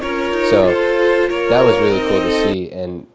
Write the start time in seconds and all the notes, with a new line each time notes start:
0.00 C#4 F4 A#4 C#5
0.32 D#4
0.66 F4 A4 C5
1.29 A#3 A#4 C#5
1.89 C4 D#4 D#5
2.23 A4